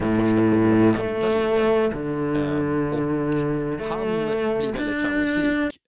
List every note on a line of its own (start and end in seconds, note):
0.00 0.95 A2
0.96 1.91 A3
1.93 3.78 D3
3.78 4.74 A3
4.77 5.71 D4